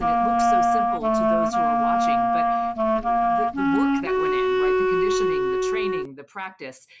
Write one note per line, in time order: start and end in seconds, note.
0.00 1.01 A#3
1.01 1.51 A3
1.51 2.75 A#3
2.75 3.01 A3
3.02 3.52 A#3
3.53 4.03 C#4
4.04 6.05 F#4